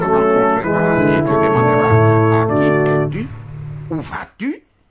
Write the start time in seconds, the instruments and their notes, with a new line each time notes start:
0.00 tuba F#3, trombone A3, horn C#4, trumpet A4
0.62 tuba E3, trombone G#3, horn E4, trumpet B4
0.97 tuba D3
1.25 tuba C#3, trombone A3, trumpet C#5
1.54 tuba B2, horn D4
1.85 tuba A2, horn E4
2.47 tuba D3, horn F#4, trumpet D5